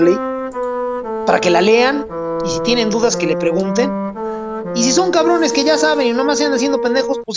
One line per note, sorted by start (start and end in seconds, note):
0.00 0.51 C4
0.52 1.03 B3
1.03 2.06 A3
2.08 3.10 E3
3.10 3.61 F3
3.61 4.12 G3
4.14 4.63 A3
4.63 5.14 F3
5.17 7.24 A#3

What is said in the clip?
ley, para que la lean y si tienen dudas que le pregunten. Y si son cabrones que ya saben y nomás se andan haciendo pendejos, pues